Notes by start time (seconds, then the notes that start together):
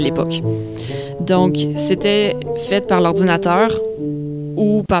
0.00 E3
0.41 A2
0.88 C#3
1.33 D3
1.74 D4
2.00 C#4
2.21 B3
2.45 A#3
2.65 B3
2.85 A3
3.11 G3
3.52 A3
3.96 D3